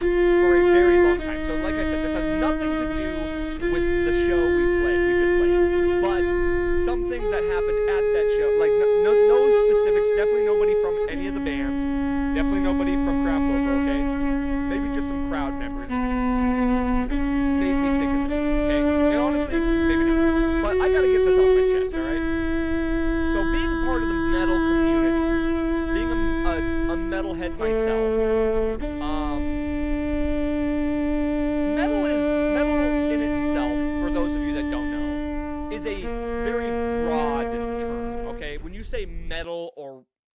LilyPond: \new Staff \with { instrumentName = "viola" } { \time 4/4 \tempo 4 = 50 f'4 dis'2 f'4~ | f'2 gis'2~ | gis'4~ gis'16 cis'2~ cis'8.~ | cis'4~ cis'16 b4 cis'4 d'8.~ |
d'16 e'4 fis'4 e'4.~ e'16~ | e'2. a4 | d'1~ | d'2 ais2 | }